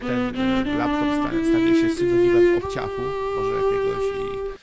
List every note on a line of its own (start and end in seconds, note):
0.01 0.34 B3
0.34 0.65 C4
0.65 1.30 D4
1.31 1.96 E4
1.97 2.61 F4
2.61 4.56 G4